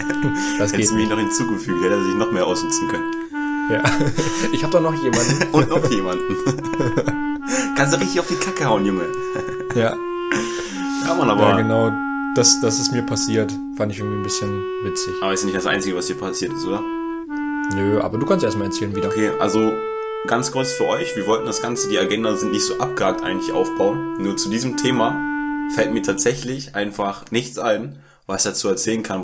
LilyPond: \new Staff \with { instrumentName = "clarinet" } { \time 4/4 \tempo 4 = 73 d'4 e'4 f'4 e'4 | d'4 e'2 fis'4 | e'8 d'8 cis'4 fis'2 | f'4 cis'2.~ |
cis'4 fis'2. | e'4 d'4 e'4 a'4~ | a'4 b'4 a'8 g'8 fis'4 | e'2 d'2 | }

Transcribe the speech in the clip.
Das Hättest du mich noch hinzugefügt, hätte er sich noch mehr ausnutzen können. Ja. Ich habe doch noch jemanden. Und noch jemanden. Kannst du richtig auf die Kacke hauen, Junge. Ja, Ja, Mann, aber, ja genau. Das, das ist mir passiert. Fand ich irgendwie ein bisschen witzig. aber ist nicht das Einzige, was hier passiert ist, oder? Nö, aber du kannst erstmal erzählen wieder. Okay, also ganz kurz für euch. Wir wollten das Ganze, die Agenda sind nicht so abgehakt eigentlich aufbauen. Nur zu diesem Thema fällt mir tatsächlich einfach nichts ein, was ich dazu erzählen kann,